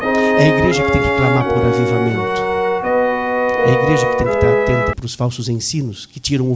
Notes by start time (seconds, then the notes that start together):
0.00 C4 D#4 G#4 D#5
0.71 C#4 F5
1.40 A#3 F#4 F#5
2.11 F#3 F#4 A#4
2.82 B3 B4 D#5
3.56 A#3
4.25 G#3 G#4 E5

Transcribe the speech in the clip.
É a igreja que tem que clamar por avivamento. É a igreja que tem que estar atenta para os falsos ensinos que tiram o